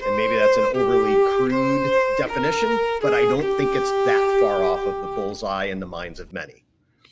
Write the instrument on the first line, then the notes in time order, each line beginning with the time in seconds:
violin
0.00 C5
0.74 G4
1.50 C5
2.28 A#4
3.00 G#4
3.41 G4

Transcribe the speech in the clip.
And maybe that's an overly crude definition, but I don't think it's that far off of the bullseye in the minds of many.